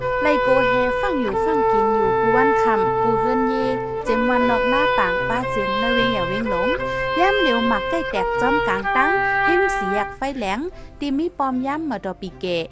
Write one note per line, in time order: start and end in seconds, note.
0.00 1.32 B4
1.32 4.05 A4
4.05 5.41 B4
5.41 6.43 C5
6.44 6.78 B4
6.78 8.14 C5
8.14 8.82 A#4
8.82 10.19 G4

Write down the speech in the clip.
ไลโกแฮฟังอยู่ฟังกินอยู่กูวันคำกูเฮือนเยเจมวันนอกหน้าปางป้าเจมเนเวงอย่าเวงหลงย่ำเหลียวหมักใกล้แตกจอมกลางตั้งหิมเสียกไฟแหลงตีมีปอมย่ำมาดอปีเก